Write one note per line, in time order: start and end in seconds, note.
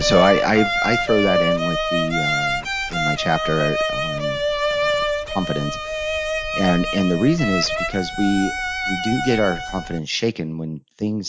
0.00 0.50 D5
0.54 1.07 F5
1.07 1.57 D5
1.57 2.09 D#5
2.09 2.62 F5
2.64 2.91 G5
2.92 3.16 F5
3.16 4.19 D#5
4.19 5.24 D5
5.27 7.37 D#5
7.38 7.65 E5
7.66 7.77 D#5
7.77 7.90 E5
7.90 9.99 F#5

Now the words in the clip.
So I I, I throw that in with the um, in my chapter on uh, confidence, and and the reason is because we we do get our confidence shaken when things